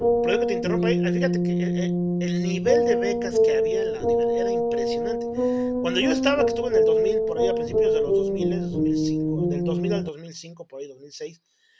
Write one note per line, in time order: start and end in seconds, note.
0.00 0.63 A#3
0.63 2.65 F3
2.65 3.32 A#3
3.32 3.99 A3
4.02 5.35 A#3
5.35 6.01 B3
6.01 6.34 C4
6.38 6.70 A#3
6.70 7.36 A3
7.36 7.70 A#3
7.72 8.06 A3
8.07 8.39 G3
8.39 8.72 F3
8.73 9.37 D#3
9.37 10.05 F3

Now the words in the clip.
Perdón que te interrumpa. Fíjate que eh, eh, el nivel de becas que había en la universidad era impresionante. Cuando yo estaba, que estuve en el 2000, por ahí a principios de los 2000, de 2005, del 2000 al 2005, por ahí 2006,